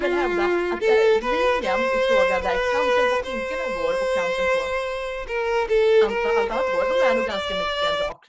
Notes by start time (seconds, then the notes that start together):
0.00 F4
0.80 A4
1.21 B4
1.62 C5
2.41 B4
3.23 C5
5.27 A#4
5.68 A4
6.08 A#4
6.52 C5
7.29 D5